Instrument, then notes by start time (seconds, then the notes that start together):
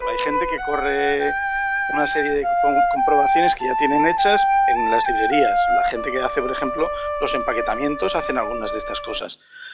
flute
0.00 B4
0.56 F#5
1.19 G5
2.42 F5
2.95 G5
3.59 A5
4.17 G5
4.75 A5
5.04 G5
5.31 F5
5.94 D5